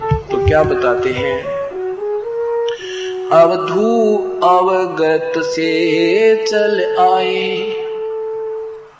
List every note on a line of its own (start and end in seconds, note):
0.00 0.26 A4
0.28 0.56 G4
0.56 1.12 F#4
1.15 1.42 B4
1.42 1.70 C#5
1.71 1.97 F#4
1.97 2.22 G#4
2.22 2.78 A#4
2.79 5.03 F#4
5.06 5.61 B4
5.61 8.94 A4